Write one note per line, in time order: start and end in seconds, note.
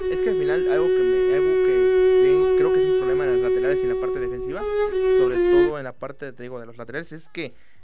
0.00 4.56 F#4
4.57 4.91 G#4
4.91 5.29 F#4
5.32 5.70 F4